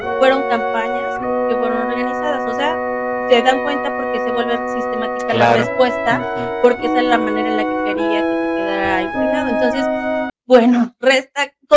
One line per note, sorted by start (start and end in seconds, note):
0.00 1.19 A#3
0.00 5.60 F#4
0.00 1.19 C#5
0.00 1.18 F#5
1.19 5.60 B3
1.19 6.19 B4
1.19 5.61 D#5
5.60 6.77 C#4
5.60 6.78 E4
5.60 6.19 E5
6.19 6.78 A#4
6.19 7.96 F#5
6.78 7.93 D#4
6.78 7.96 F#4
6.78 9.14 B4
7.93 9.11 E4
7.93 9.13 E4
7.93 9.73 G#5
9.13 10.30 C4
9.13 10.30 D#4
9.13 10.30 D#5
9.73 10.30 F#5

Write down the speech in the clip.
Fueron campañas que fueron organizadas. O sea, se dan cuenta porque se vuelve sistemática la respuesta, porque esa es la manera en la que quería que se quedara impregnado. Entonces, bueno, resta,